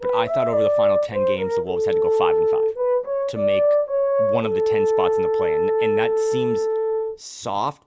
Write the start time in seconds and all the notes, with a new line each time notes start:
0.00 B4
0.26 E5
0.52 D5
1.11 C5
1.38 A#4
1.66 A4
2.76 B4
3.04 C#5
3.35 D5
3.87 C#5
4.41 A4